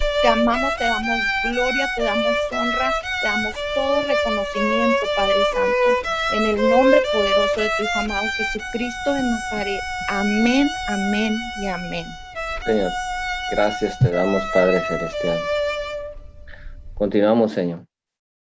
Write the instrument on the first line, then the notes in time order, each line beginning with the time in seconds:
violin
0.00 D5
0.53 E5
0.77 F#5
1.02 G5
1.52 F#5
1.99 D5
2.52 E5
3.03 F#5
3.55 D5
4.53 C#5
5.04 D5
5.52 B4
6.04 E5
6.57 C5
7.04 D5
7.57 E5
7.82 F5
8.08 G5
8.59 F#5
12.34 E5
12.61 F#5
14.12 E5
15.12 D5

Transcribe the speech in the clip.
Te amamos, te damos gloria, te damos honra, te damos todo reconocimiento, Padre Santo. En el nombre poderoso de tu Hijo amado Jesucristo de Nazaret. Amén, amén y amén. Señor, gracias te damos, Padre Celestial. Continuamos, Señor.